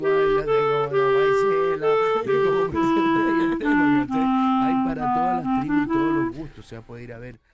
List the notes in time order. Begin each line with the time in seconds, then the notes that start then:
0.00 G4
0.43 A4
0.90 G4
1.79 A4
2.25 G4
2.71 E4
3.60 D4
4.06 C4
4.96 B3
5.41 C4
5.65 D4
5.86 E4